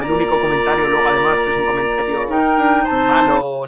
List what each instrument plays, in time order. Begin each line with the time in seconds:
0.00 clarinet F4, oboe D5, flute A#5
0.07 bassoon A#3
2.28 clarinet D#4, bassoon D#4, oboe A#4, flute G5
2.57 bassoon D4
2.83 bassoon C4, oboe C5, flute A5